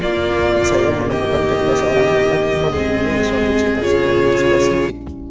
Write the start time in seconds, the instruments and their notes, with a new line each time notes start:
0.00 viola A#3, cello A#3, violin F4 D5
0.55 cello A#2
1.09 cello D#3, violin G4 D#5
2.71 cello G#3, viola C4, violin G#4
3.81 cello C#3, viola F4, violin C#5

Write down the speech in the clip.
saya menemukan ketika seorang anak mempunyai suatu cita-cita yang spesifik.